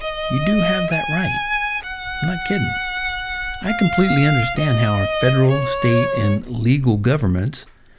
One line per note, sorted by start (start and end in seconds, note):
0.00 0.90 D#5
0.90 1.81 G#5
1.83 3.65 F#5
3.66 4.56 F5
4.56 5.47 D#5
5.49 6.40 C#5